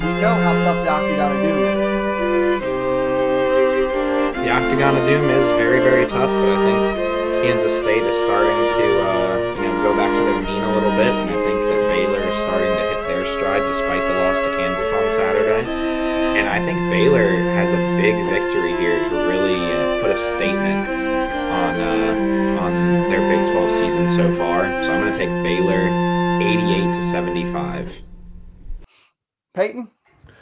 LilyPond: <<
  \new Staff \with { instrumentName = "violin" } { \time 4/4 \tempo 4 = 69 f''4 d''2 c''4~ | c''4 f''8 dis''8 d''8 c''8 dis''4~ | dis''4 d''2 ais'4 | dis''4 c''4 dis''4 e''4~ |
e''2 a''2~ | a''2. g''4~ | g''2 a''2 | g''4 a''2. | }
  \new Staff \with { instrumentName = "violin" } { \time 4/4 c''2 b'4 g'4~ | g'4 f'2 ais'4 | c''4 ais'2 f'4 | ais'4 gis'4 c''4 cis''4~ |
cis''2 dis''4 c''4~ | c''2 d''2 | c''1~ | c''1 | }
  \new Staff \with { instrumentName = "viola" } { \time 4/4 gis'4 g'4. f'8 dis'4~ | dis'8 d'8 c'4 d'4 g'4 | f'2. d'4 | dis'2 gis'2~ |
gis'4 a'4 e'4 f'4~ | f'1 | e'8 d'8 e'4 f'2~ | f'8 e'8 f'2. | }
  \new Staff \with { instrumentName = "cello" } { \time 4/4 f4 g2 c4 | c'8 ais8 a4 ais8 a8 g4 | a4 ais4 ais,4 gis4 | g4 gis2 cis'4~ |
cis'4 a4 c'4 f4~ | f4 f'8 e'8 d'8 c'8 ais8 g8 | c'8 ais8 a8 g8 f8 g8 a8 f8 | c'4 f2. | }
>>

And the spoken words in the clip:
We know how tough the Octagon of Doom is. The Octagon of Doom is very, very tough, but I think Kansas State is starting to, uh, you know, go back to their mean a little bit, and I think that Baylor is starting to hit their stride despite the loss to Kansas on Saturday. And I think Baylor has a big victory here to really, you know, put a statement on uh, on their Big 12 season so far. So I'm going to take Baylor 88 to 75. Peyton?